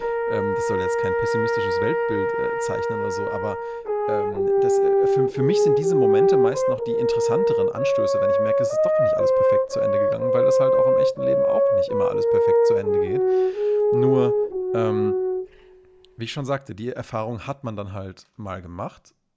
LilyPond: \new Staff \with { instrumentName = "horn" } { \time 4/4 \tempo 4 = 124 ais'1~ | ais'1 | gis'4 g'2 gis'4 | g'4. c''8 ais'2 |
cis''2 dis''4 c''4 | cis''4 c''2 cis''4~ | cis''8 b'8 ais'4. gis'8 fis'4 | gis'2 fis'2 | }